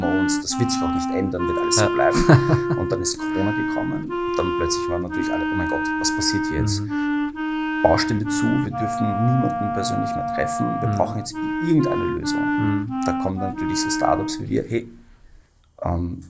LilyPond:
\new Staff \with { instrumentName = "clarinet" } { \time 4/4 \tempo 4 = 133 d'4 c'2 f'4~ | f'2. dis'4~ | dis'4 f'2~ f'16 dis'8.~ | dis'2.~ dis'16 d'8.~ |
d'16 dis'2 d'4 ais8.~ | ais1~ | ais4 dis'4 f'4 d'4~ | d'8 c'4 b8 dis'2 | }